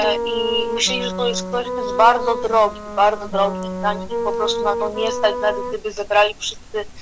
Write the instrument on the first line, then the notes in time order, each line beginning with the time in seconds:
bassoon
0.00 A#3
0.85 F#3
1.63 B3
2.48 G#3
3.30 F#3
4.08 A#3
4.93 B3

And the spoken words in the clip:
i myśleli, że to jest ktoś, kto jest bardzo drogi, bardzo drogi, na nich po prostu na to nie stać, nawet gdyby zebrali wszyscy